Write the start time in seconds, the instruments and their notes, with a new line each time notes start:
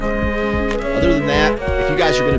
0.00 cello G#3, viola G#4, horn C5, trumpet D#5
0.78 cello C#4, horn C#5, trumpet E5
1.19 cello G#3, horn B4
1.57 cello A#3, viola F#4, horn C#5, trumpet F#5
1.98 cello B3, horn B4, trumpet D#5